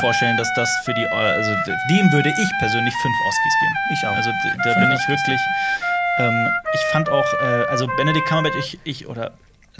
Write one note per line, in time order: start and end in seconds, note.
0.00 0.41 G5
0.41 0.82 F#5
0.85 1.68 E5
1.68 2.51 F#5
2.51 2.92 G5
2.93 3.33 A#5
3.33 3.74 A5
3.74 4.57 G5
4.57 4.97 F5
4.97 5.80 G5
5.80 6.63 F5
6.65 7.05 D#5
7.05 7.87 D5
7.87 8.70 C5